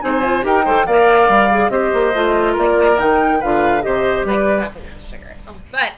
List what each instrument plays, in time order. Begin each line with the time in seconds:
0.00 bassoon C4, clarinet D#4, oboe C5, flute G#5
0.23 clarinet F4
0.41 bassoon D#4, clarinet G4, oboe A#4, flute G5
0.64 clarinet A4, oboe C5
0.86 bassoon A#3, clarinet A#4, oboe D5, flute F5
1.28 bassoon G3
1.51 clarinet G#4
1.69 bassoon C4, clarinet G4, oboe C5, flute D#5
1.93 bassoon A#3
2.14 bassoon A3, clarinet F4
2.52 bassoon A#3, oboe A#4, flute D5
2.96 bassoon D#3, clarinet D#4, flute G5
3.40 bassoon D3, clarinet F4, oboe B4, flute F5
3.81 bassoon C3, clarinet G4, oboe C5, flute D#5
4.24 bassoon G3, oboe B4, flute D5